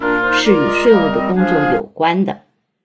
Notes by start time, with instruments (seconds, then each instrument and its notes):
0.00 bassoon A#2, clarinet D4, oboe F4, flute A#4
0.22 clarinet D#4, flute C5
0.43 bassoon A#3, clarinet F4, oboe A#4, flute D5
0.65 bassoon G#3
0.89 bassoon G3, clarinet A#3, flute D#5
1.09 clarinet C4
1.33 bassoon F3, clarinet D4, oboe G#4, flute F5